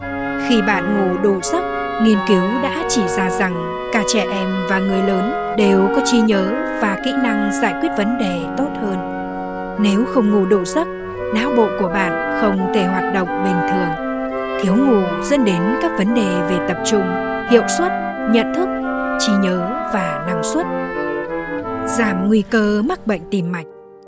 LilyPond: <<
  \new Staff \with { instrumentName = "flute" } { \time 4/4 \tempo 4 = 86 f''4 cis''4 f''4 ais''4 | fis''4 dis''2 f''4 | fis''4 dis''4 f''2 | fis''2 cis''2 |
d''4 e''4 fis''4 g''4 | e''4 d''4 c''4 d''4 | e''4 f''4 e''4 d''4 | e''8 d''8 c''4 b'4 a'4 | }
  \new Staff \with { instrumentName = "oboe" } { \time 4/4 gis'2 cis''2~ | cis''4 b'2. | ais'4 gis'2. | ais'1 |
b'4 g'4 a'4 g'4~ | g'8 c''8 b'4 a'4 g'4~ | g'2. f'4 | e'4. a'4 gis'8 e'4 | }
  \new Staff \with { instrumentName = "clarinet" } { \time 4/4 cis'2 gis'4 fis'4~ | fis'2. gis'4 | cis'4 dis'4 cis'2~ | cis'2 fis'2~ |
fis'4 e'8 d'8 c'4 d'4 | c'8 g'4 f'8 e'4 d'4 | c'4 b4 c'2 | b4 a8 c'8 f'8 e'16 d'16 c'4 | }
  \new Staff \with { instrumentName = "bassoon" } { \time 4/4 cis4 f4 cis4 fis4 | ais4 b2 gis4 | ais4 c'4 cis'4 cis4 | fis1 |
b2 a4 b4 | c'4 g4 a4 b4 | a4 g4 c'2 | gis4 a8 f8 d8 e8 a,4 | }
>>